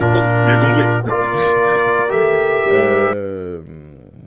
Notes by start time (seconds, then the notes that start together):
0.00 A#2 D4 F4 A#4
1.06 A#3 F4 A#4 D5
2.08 A3 G4 E5
2.65 G3